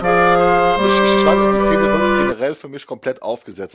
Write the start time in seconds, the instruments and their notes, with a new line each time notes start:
0.00 bassoon F3, clarinet G#4, oboe D5, flute F5
0.38 oboe C5
0.77 bassoon G3, clarinet G4, flute D5
1.58 oboe B4
1.96 clarinet F4